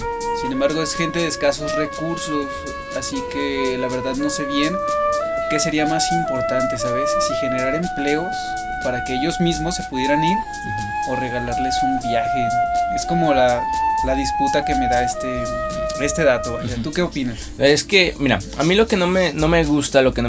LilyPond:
\new Staff \with { instrumentName = "flute" } { \time 4/4 \tempo 4 = 115 ais'4 cis''2 dis''8 cis''8~ | cis''2 b'2 | cis''4 d''4 e''4 fis''4 | e''4 d''4 e''4 fis''4~ |
fis''2. a''4 | gis''2 fis''4 f''4~ | f''4 fis''4 a''4 gis''4 | fis''4 dis''2. | }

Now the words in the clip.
Sin embargo es gente de escasos recursos, así que la verdad no sé bien ¿qué sería más importante, sabes? Si generar empleos para que ellos mismos se pudieran ir o regalarles un viaje. Es como la, disputa que me da este, este dato. ¿Tú qué opinas? Es que, mira, a mí lo que no me, no me gusta, lo que no